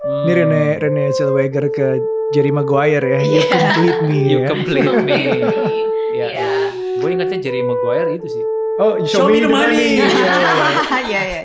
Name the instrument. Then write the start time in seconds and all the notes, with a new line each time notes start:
horn
0.00 D5
0.76 C5
1.51 A4
2.99 B4
3.73 A4
4.10 G4
4.49 F#4
5.21 A4
6.35 G4
6.70 F#4
7.44 B4
8.19 A4